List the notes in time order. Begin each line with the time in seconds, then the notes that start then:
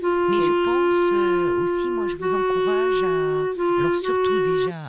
0.00 F4
2.19 F#4
3.55 F4
4.01 F#4